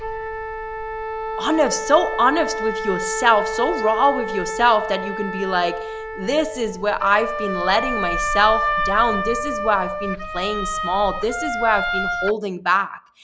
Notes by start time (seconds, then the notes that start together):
0.00 A4
6.99 D5
10.17 D#5
11.27 F5